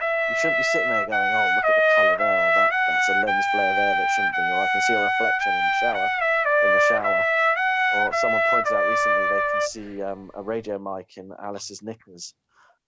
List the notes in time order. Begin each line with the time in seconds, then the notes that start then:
0.00 E5
1.11 F#5
1.63 D#5
2.18 E5
2.71 F#5
3.26 G5
4.32 F#5
5.40 G5
5.94 F#5
6.20 E5
6.45 D5
7.03 E5
7.56 F#5
8.11 E5
8.64 D5